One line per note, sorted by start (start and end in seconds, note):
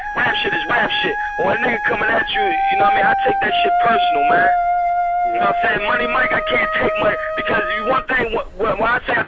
0.00 2.31 G#5
2.31 3.46 G5
3.46 5.76 F5
5.76 8.07 D#5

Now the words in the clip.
rap shit is rap shit. When a nigga coming at you, you know what I mean? I take that shit personal, man. You know what I'm saying? Money Mike, I can't take my, because you one thing, when, when I say I